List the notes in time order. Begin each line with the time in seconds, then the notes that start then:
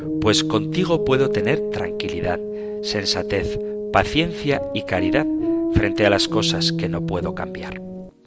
0.00 D#3
0.92 G#3
4.51 C#4
4.95 D#4
5.40 E4
6.27 E3
7.20 F#3